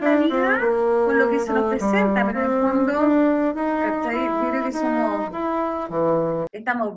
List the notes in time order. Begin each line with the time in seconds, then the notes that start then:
0.01 D4
0.29 C4
0.60 A#3
1.46 A3
1.79 G3
2.33 C4
2.97 D4
3.55 D#4
4.12 E4
4.72 D#4
5.32 E4
5.89 E3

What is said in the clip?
la vida con lo que se nos presenta, pero en el fondo, ¿cachai? Yo creo que somos, estamos